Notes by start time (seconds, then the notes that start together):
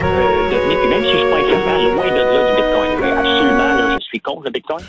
0.00 F#3 F#4 A#4 C#5
0.51 G#3 B4
0.99 A#3 C#5
1.49 F#3 A#4
1.96 B3 B4 D#5
2.51 D#4
2.99 A#3 C#4 C#5 F#5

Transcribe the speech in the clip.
euh, devenir, puis même si je suis pas un fervent, loin de là du Bitcoin, mais absolument, là, je suis contre le Bitcoin.